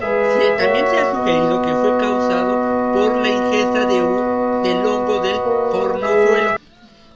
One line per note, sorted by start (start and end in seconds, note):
0.00 0.57 G#3
0.00 0.57 G#4
0.00 0.57 B4
0.00 1.13 E5
0.57 1.14 A#3
0.57 6.01 F#4
0.57 1.14 C#5
1.13 5.43 B3
1.13 6.57 B4
1.13 5.99 D#5
5.43 6.00 A#3
6.00 6.57 G#3
6.00 6.57 G#4
6.00 6.57 E5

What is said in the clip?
También se ha sugerido que fue causado por la ingesta de del hongo del cornozuelo,